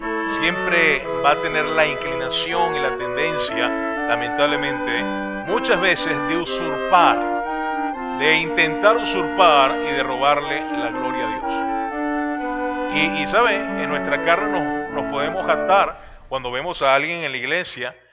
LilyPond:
<<
  \new Staff \with { instrumentName = "flute" } { \time 4/4 \tempo 4 = 121 cis''4 dis''4 e''2~ | e''4 fis''4 d''4 e''4 | fis''4 g''2.~ | g''4 dis''4 f''4 g''4 |
a''4 f''2.~ | f''4 g''4 a''4 g''4 | fis''2 g''4 e''4~ | e''4 fis''4 e''4 d''4 | }
  \new Staff \with { instrumentName = "oboe" } { \time 4/4 a'2 b'2~ | b'4 cis''4 b'4 a'4~ | a'4 b'2 c''4 | d''4 c''4. ais'4. |
c''4 ais'2.~ | ais'2 c''4 ais'8 a'8~ | a'4 b'2 a'4~ | a'2~ a'8 g'8 fis'4 | }
  \new Staff \with { instrumentName = "clarinet" } { \time 4/4 e'4 fis'4 gis'2~ | gis'4 fis'2 e'4 | d'2. e'4 | d'4 g'4 f'4 dis'8 d'8 |
c'4 d'2.~ | d'4 dis'2 e'4 | d'2. cis'4~ | cis'4 d'4 cis'4 a4 | }
  \new Staff \with { instrumentName = "bassoon" } { \time 4/4 a8 gis8 fis4 e4 b,4 | e4 ais4 b4 cis'4 | d'4 b4 g4 c'4 | b4 c'4 d'4 dis'4 |
f'4 ais2.~ | ais4 dis'8 d'8 c'4 cis'4 | d'4 b4 g4 a8 g8 | fis8 e8 d4 a,4 d4 | }
>>